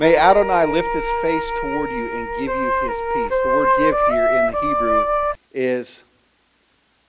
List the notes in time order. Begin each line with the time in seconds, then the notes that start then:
0.00 A#4
2.47 C5
2.87 A#4
3.30 C5
3.91 D5
4.10 E5
4.52 D5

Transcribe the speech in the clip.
May Adonai lift his face toward you and give you his peace. The word give here in the Hebrew is,